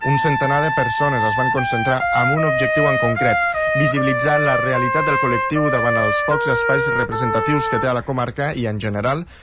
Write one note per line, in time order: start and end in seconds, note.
0.00 1.56 A5
1.56 1.96 G5
1.99 2.36 F5
2.36 3.15 D#5
3.15 3.54 F5
3.54 3.93 D#5
3.95 4.73 D5
4.73 5.52 C5
5.54 6.30 D5
6.30 7.09 A#4
7.10 7.89 A4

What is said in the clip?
Un centenar de persones es van concentrar amb un objectiu en concret, visibilitzar la realitat del col·lectiu davant els pocs espais representatius que té a la comarca i en general